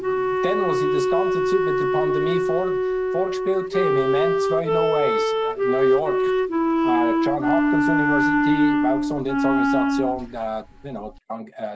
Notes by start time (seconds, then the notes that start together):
0.00 F#4
3.70 G4
4.63 A4
5.56 G4
6.02 F#4
6.48 E4
7.38 D4
9.23 C#4